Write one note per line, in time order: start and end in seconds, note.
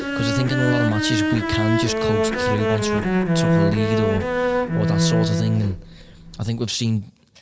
0.00 0.47 C#4
0.48 0.91 D4
0.91 1.38 D#4
1.39 1.86 E4
1.86 2.32 A3
2.34 2.58 B3
2.58 2.79 A3
2.79 3.02 G#3
3.03 3.26 F#3
3.26 3.73 E3
3.74 4.21 A3
4.21 4.67 B3
4.68 5.62 E3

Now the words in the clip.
Because I think in a lot of matches we can just coast through once we've took a lead or or that sort of thing, and I think we've seen